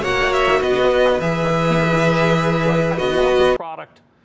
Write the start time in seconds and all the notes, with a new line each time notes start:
0.00 A#3 F#4 C#5 F#5
0.32 E5
0.59 B3 B4 D#5
1.20 E3 G#4 E5
2.97 B3 F#4 D#5